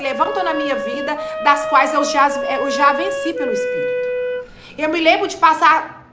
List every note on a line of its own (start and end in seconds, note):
0.00 1.11 C#5
1.14 2.24 D#5
2.24 3.33 C#5
3.33 4.44 B4